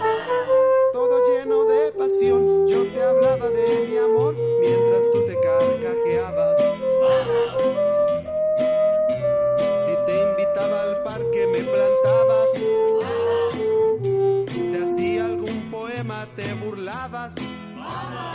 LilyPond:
\new Staff \with { instrumentName = "horn" } { \time 4/4 \tempo 4 = 124 a'8 b'8 c''4 b'4 a'4 | g'2 c''4 ais'4 | a'4 ais'2 c''4 | ais'4 d''4 c''4 ais'8 c''8 |
d''4 dis''2 d''4~ | d''2. ais'4 | c''2 a'4 ais'4 | a'4 g'4 f'2 | }